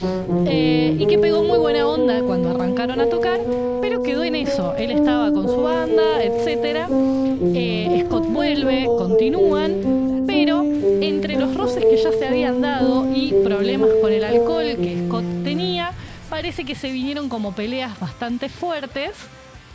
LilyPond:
\new Staff \with { instrumentName = "tuba" } { \time 4/4 \tempo 4 = 122 fis8 f8 dis4 gis4 ais4 | b2 ais4 b4~ | b4 cis'4 d'4 b4 | a8 ais4. c'4 f4 |
f'8 e'8 d'8 c'8 ais8 a8 g4 | c'4 d'4 g4 c'8 b8 | a4 b4 c'4 g4 | a4 ais4 f2 | }